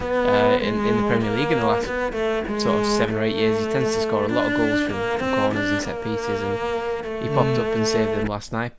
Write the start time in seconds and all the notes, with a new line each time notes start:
0.00 B3
0.60 G#3
1.21 A#3
1.86 B3
2.12 A3
2.47 G#3
3.09 A3
4.29 D4
4.90 A#3
5.19 C4
5.54 D4
5.83 A#3
7.04 A3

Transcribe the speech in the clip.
uh, in in the Premier League in the last sort of seven or eight years, he tends to score a lot of goals from, from corners and set pieces, and he popped mm. up and saved them last night.